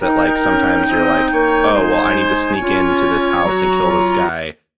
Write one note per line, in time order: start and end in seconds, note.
0.00 0.44 D#4
0.00 2.59 D#4
0.00 0.86 A#4
0.00 1.72 G5
0.45 0.88 C#4
0.88 1.31 C4
0.88 1.31 D#5
1.32 1.72 A#3
1.32 1.74 C#5
1.72 2.57 G#3
1.72 2.56 C5
1.72 3.44 G#5
2.56 3.43 C#4
2.56 3.46 F4
2.56 4.27 C#5
3.43 4.29 F#3
3.43 3.87 F#4
3.43 4.29 A#5
3.87 4.29 F4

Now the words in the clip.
that like sometimes you're like, oh well, I need to sneak into this house and kill this guy,